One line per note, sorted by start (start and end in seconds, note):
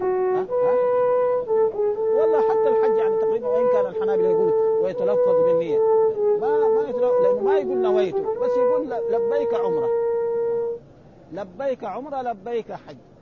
0.00 0.47 F#4
0.48 1.46 B4
1.46 1.71 A4
1.74 1.95 G#4
1.95 3.41 A4
3.41 3.90 B4
3.92 4.90 A4
4.93 5.65 B4
5.65 6.13 A4
6.13 6.38 G#4
6.38 6.87 A4
6.90 7.39 B4
7.39 7.61 G4
7.61 8.10 F#4
8.11 8.23 G4
8.24 8.35 A4
8.35 8.84 B4
8.87 10.82 A#4